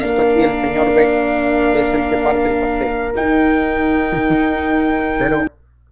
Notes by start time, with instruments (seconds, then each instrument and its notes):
0.00 tuba A#3, viola D4, horn A#4, trumpet F5
3.15 viola D#4, tuba D#4, trumpet G5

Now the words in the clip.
esto aquí el señor Beck es el que parte el pastel. Pero